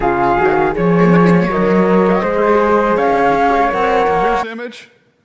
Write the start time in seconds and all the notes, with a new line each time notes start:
0.00 C#3 F4 G#4 F5
0.38 D#3 F#4
0.71 G#4 C#5
0.77 F3
1.47 F#3 A#4 D#5
2.21 G#3 G#4 C5
2.96 C#4 C#5 F5
3.69 C4 A#4 F#5
4.07 A#3